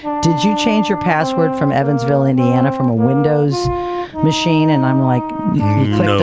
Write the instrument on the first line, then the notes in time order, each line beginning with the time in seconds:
saxophone
0.00 D4
1.17 C4
1.77 A#3
2.33 C4
2.94 A#3
3.48 F4
4.10 D#4
5.56 D4
5.87 F4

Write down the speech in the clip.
Did you change your password from Evansville, Indiana, from a Windows machine? And I'm like, You clicked No.